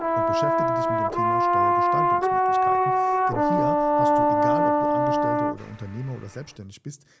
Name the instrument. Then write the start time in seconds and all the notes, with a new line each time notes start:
trombone
0.00 E4
1.12 F4
2.21 F#4
3.34 D4